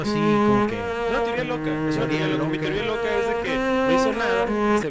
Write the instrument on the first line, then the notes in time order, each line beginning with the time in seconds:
cello
0.03 G#3
0.69 A#3
1.37 D#3
2.76 A#3
3.45 C4
4.13 A#3
4.47 G#3